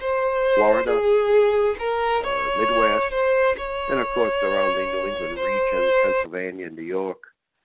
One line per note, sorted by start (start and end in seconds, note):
0.00 0.86 C5
0.86 1.75 G#4
1.78 2.23 A#4
2.23 3.10 C#5
3.10 3.55 C5
3.57 5.36 C#5
5.36 6.25 C5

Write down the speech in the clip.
Florida, uh, Midwest, and of course the New England region, Pennsylvania, New York,